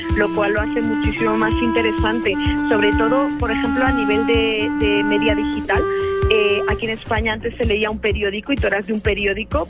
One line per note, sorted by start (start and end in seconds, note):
0.00 0.57 E4
0.57 1.14 D4
1.15 2.28 E4
2.29 3.41 D4
3.41 4.54 C#4
4.55 5.67 D4
5.67 6.80 G4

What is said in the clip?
lo cual lo hace muchísimo más interesante. Sobre todo, por ejemplo, a nivel de, de media digital. Eh, aquí en España antes se leía un periódico y tú eras de un periódico,